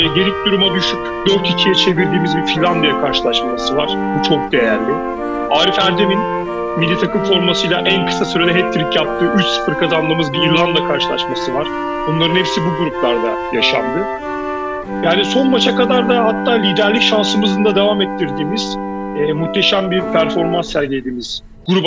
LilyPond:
<<
  \new Staff \with { instrumentName = "flute" } { \time 4/4 \tempo 4 = 93 dis''4 d''4 c''4 ais'4 | c''4 d''4 ais'4 c''4 | d''4 c''4 d''4 e''4 | f''2 g''2 |
a''2 ais''2 | a''2. g''4~ | g''1~ | g''2 e''2 | }
  \new Staff \with { instrumentName = "flute" } { \time 4/4 ais'2 a'4 g'4 | f'2 g'4 f'4~ | f'8 g'8 a'4 ais'2 | a'8. ais'16 c''4 d''4 c''4~ |
c''2 d''4 c''4~ | c''4 e''4 d''4 b'4~ | b'1~ | b'2. a'8 g'8 | }
  \new Staff \with { instrumentName = "clarinet" } { \time 4/4 g'4 f'4. dis'8 d'4 | c'4 ais8 c'8 d'4 c'4 | d'8 dis'8 f'2 g'4 | c'4 f'2 e'4 |
f'2. g'4 | f'4 g'4 fis'4 d'4~ | d'1~ | d'2. cis'4 | }
  \new Staff \with { instrumentName = "double bass" } { \time 4/4 dis4 ais4 f4 g4 | a4 ais4 g4 a4 | ais4 f4 ais8 a8 g4 | f4 a4 ais4 c'4 |
f4 f'8 e'8 d'4 e'4 | f'4 c'4 d'4 g4~ | g1~ | g2. a4 | }
>>